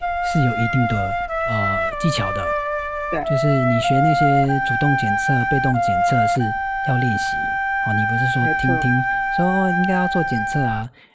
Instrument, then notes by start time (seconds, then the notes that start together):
flute
0.01 F5
1.28 E5
1.90 D5
3.23 E5
3.82 F5
4.47 G5
5.73 F5
6.38 G5